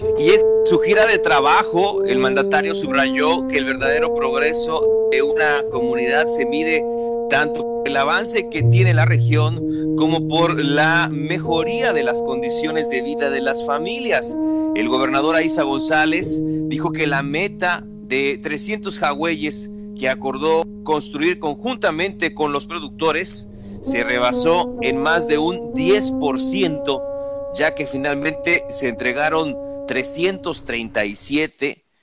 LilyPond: \new Staff \with { instrumentName = "tuba" } { \time 4/4 \tempo 4 = 63 a2 g4 c'4 | ais4 a4 ais2~ | ais4 ais,4 dis2 | ais2. dis'4~ |
dis'4 dis4 gis2~ | gis1~ | gis4 cis'8 b8 ais4 c'4 | cis'1 | }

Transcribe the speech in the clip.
Y es su gira de trabajo, el mandatario subrayó que el verdadero progreso de una comunidad se mide tanto por el avance que tiene la región como por la mejoría de las condiciones de vida de las familias. El gobernador Aiza González dijo que la meta de 300 jagüeyes que acordó construir conjuntamente con los productores se rebasó en más de un 10%, ya que finalmente se entregaron 337